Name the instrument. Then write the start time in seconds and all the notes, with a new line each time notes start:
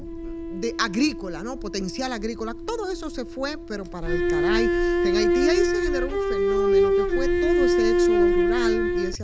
viola
0.00 E4
4.06 F4
6.10 G4
7.09 F4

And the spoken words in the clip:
de agrícola, ¿no? Potencial agrícola. Todo eso se fue, pero para el caray. En Haití ahí se generó un fenómeno que fue todo ese éxodo rural y ese